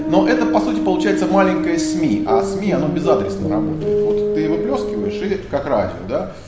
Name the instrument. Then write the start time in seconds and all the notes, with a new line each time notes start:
tuba
0.00 D#4
2.26 G3
2.66 F3
3.02 G3
3.41 D#3
3.80 G#3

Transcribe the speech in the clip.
Но это, по сути, получается маленькое СМИ, а СМИ, оно безадресно работает. Вот ты выплескиваешь, и как радио, да,